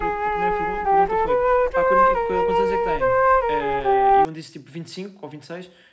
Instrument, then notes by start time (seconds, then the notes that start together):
flute
0.00 G#4
0.84 G4
1.08 A4
1.26 B4
1.73 C5
2.14 A#4
2.99 C5
3.41 A#4
3.60 G#4
3.84 G4